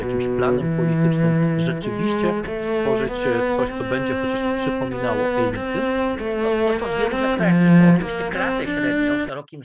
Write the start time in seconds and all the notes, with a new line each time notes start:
0.00 B2
0.60 E3
1.82 G#3
2.46 A3
3.08 B3
3.69 C4
4.91 B3
5.56 C4
6.19 A3
6.80 A#3
7.11 C4
7.38 F3
8.01 A#3
8.33 C4
8.65 D4